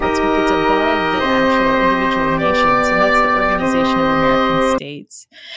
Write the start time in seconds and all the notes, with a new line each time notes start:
0.00 D#4 G4 A#4 D#5
1.19 C4 C5
2.38 B3 D5
3.58 C4 C5 D#5